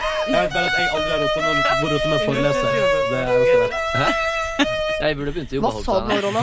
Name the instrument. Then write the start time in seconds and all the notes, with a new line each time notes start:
violin
0.00 D#5
0.50 F#5
0.94 D#5
1.39 E5
1.83 D#5
2.33 C#5
3.26 B4
3.70 E5
4.61 D#5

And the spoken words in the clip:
Jeg vet bare at jeg aldri har rota med, rotet med en foreleser. Det er det eneste jeg vet. Jeg burde begynt å jobbe Hva sa du nå, Ronny?